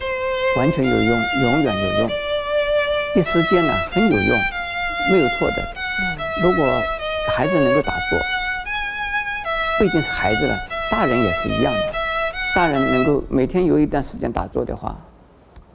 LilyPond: \new Staff \with { instrumentName = "violin" } { \time 4/4 \tempo 4 = 146 c''2 f''2 | dis''4 d''2. | e''4. f''8 g''4 f''4~ | f''2 fis''4 e''4~ |
e''4 dis''4 cis''4 fis''4~ | fis''4 gis''2 e''4 | fis''2 e''2 | dis''4 e''4 fis''4 e''4 | }